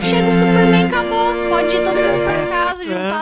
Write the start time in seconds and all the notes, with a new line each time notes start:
0.00 F3 C4 A4 F5
0.89 A#3 F4 D5